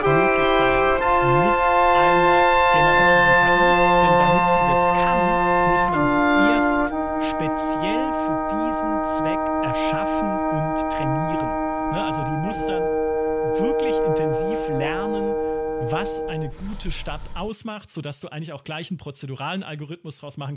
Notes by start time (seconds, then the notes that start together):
0.00 E4 G4 C5 G5
1.00 F4 A5
2.98 F3
5.90 D4 A#4 F5
6.90 D#4 G5
12.56 D#3